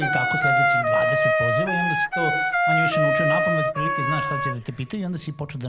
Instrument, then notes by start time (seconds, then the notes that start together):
trumpet
0.00 F#5
0.42 F5
0.83 D#5
1.66 G#5
2.11 F#5
2.51 F5
2.91 D#5
3.74 C#5